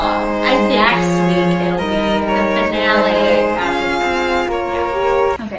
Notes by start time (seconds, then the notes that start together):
0.00 G#3 D#4 G#4 C5
0.87 F3 F4 C#5
1.77 G3 D#4 A#4 D#5
2.27 C#5
2.69 G#3 G#4 C5
3.58 C#4 F4 F5
4.01 C4
4.48 A#3 A#4 C#5
4.91 G4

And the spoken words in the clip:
All. I think- next week it'll be The finale. finale after the final rose. Yeah. Okay.